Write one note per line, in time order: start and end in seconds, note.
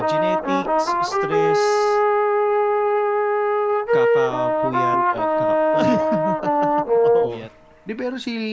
0.00 0.43 D#4
0.44 0.65 C#4
0.66 0.86 D#4
0.86 1.08 F4
1.11 1.31 G4
1.31 3.87 G#4
3.87 4.30 A#4
4.31 4.73 D#4
4.73 5.16 F4
5.16 6.43 D#4
6.43 6.86 D4
6.86 7.29 A#3